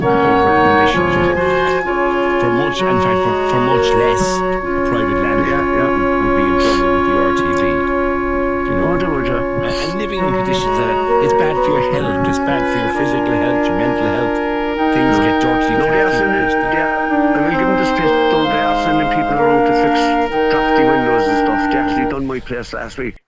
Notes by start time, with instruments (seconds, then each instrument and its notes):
0.00 bassoon A#3, clarinet C#4, oboe C#5, flute F#5
0.45 clarinet D#4
0.92 bassoon F3, clarinet F4, flute G#5
1.35 clarinet F#4, oboe C5
1.82 bassoon C#3, clarinet F4, oboe C#5
2.75 bassoon F#3, clarinet F#4, flute A#5
3.25 bassoon G#3
3.69 bassoon A#3
4.18 bassoon F#3
4.60 bassoon C#4, clarinet F4, flute G#5
10.15 bassoon F#3, clarinet F#4, flute A#5
10.64 bassoon G#3
11.06 bassoon A#3
11.53 bassoon B3
12.00 bassoon C#4, flute G#5
12.46 clarinet F4, oboe B4
12.93 bassoon D4, oboe A#4
14.75 clarinet D#4, bassoon D#4, flute G5
15.71 bassoon D#3
16.61 bassoon D#4
17.09 bassoon D4
17.52 bassoon C4, oboe C5
18.02 bassoon A#3
18.43 bassoon G#3, flute F5
19.37 bassoon A#3, clarinet D4, oboe A#4
20.29 bassoon D#3, clarinet D#4, flute G5
21.23 clarinet D4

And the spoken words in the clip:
over the conditions you're living in for much, in fact, for, for much less, a private landlord Yeah, yeah. would would be in trouble with the RTB. Do you know? They would, yeah. And, living in conditions that it's bad for your health, it's bad for your physical health, your mental health. Things No. get dirty. You no, they are sending. They are, I will give them the space. No, they are sending people around to fix drafty windows and stuff. They actually done my place last week.